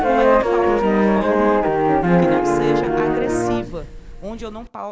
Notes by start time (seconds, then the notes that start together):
0.00 A3 C4 C5 F5
0.23 D#5
0.41 A#3 F4 A#4 C#5
0.66 G#3
0.80 G3 D#4 D#5
1.05 C#5
1.22 G#3 G#4 C5
1.62 D#3 G4 A#4
1.85 C#4
2.02 F3 C4 F4 G#4
2.23 D#3
2.42 D3 A#3
2.85 D#3 F#4
3.03 D#4
3.27 A#2 F4
3.45 D4